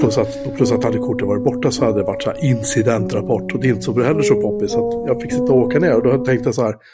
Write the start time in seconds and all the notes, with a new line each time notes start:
0.00 C#4
0.58 B3
1.78 C#4
2.95 F#3
4.11 G#3
4.70 A#3
5.30 B3